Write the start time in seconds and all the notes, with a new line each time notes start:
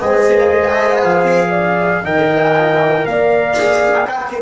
0.00 G#3 G#4 C5 D#5
1.03 F3 F5
1.50 D5
2.03 D#3 A#4 D#5 G5
3.06 A#3 D5 F5
3.58 G#4